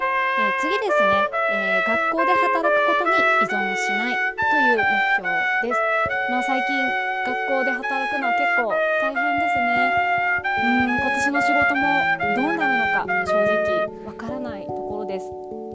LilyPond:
\new Staff \with { instrumentName = "trumpet" } { \time 4/4 \tempo 4 = 138 c''2 d''4 e''4~ | e''4 c''4 d''4 e''4 | fis''2 a''4 g''4 | fis''4 e''4 fis''2~ |
fis''2 gis''4 f''4 | dis''4 f''2. | g''4 gis''4 f''4 g''4 | f''8 g''16 gis''16 g''4 f''8 dis''4. | }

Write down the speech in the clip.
えー、次ですね、えー、学校で働くことに依存しないという目標です、まあ、最近学校で働くのは結構大変ですね。うん今年の仕事もどうなるのか正直わからないところです。